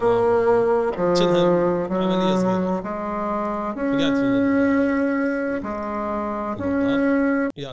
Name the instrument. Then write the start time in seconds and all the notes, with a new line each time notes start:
bassoon
0.00 A#3
0.96 F3
1.88 F#3
2.83 G#3
3.74 C#4
5.62 G#3
6.57 C#4